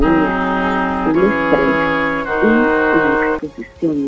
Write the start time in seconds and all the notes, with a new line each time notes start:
0.00 F#3 C4 D#4 G#4
1.12 E3 C#4 G#4 C#5
2.24 D#3 D#4 F#4 C5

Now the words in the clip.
es el estrés y la exposición